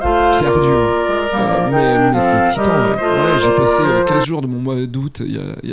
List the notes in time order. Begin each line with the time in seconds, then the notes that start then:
0.00 A3 F4 C5 F5
0.42 A#3 A#4 D5
1.07 G#3
1.29 G3 A#3
1.49 F3
1.69 D#3 D#4 G5
1.91 D4
2.12 F3 C4 A4 F5
2.53 G3 G4 A#4 D#5
2.96 A3 F4 C5
3.40 A#3 D5
3.63 A#4
3.82 F3 C5
4.05 D#4 A4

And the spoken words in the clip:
c'est ardu, hein. Euh, mais, mais c'est excitant, ouais. Ouais, j'ai passé euh, 15 jours de mon mois d'août il y a, il y